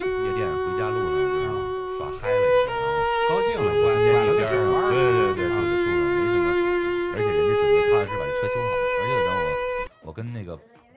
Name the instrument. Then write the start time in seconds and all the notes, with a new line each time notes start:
violin
0.00 F#4
2.23 B4
2.67 A#4
3.57 G#4
4.50 F#4
5.36 F4
7.16 G#4
8.06 B4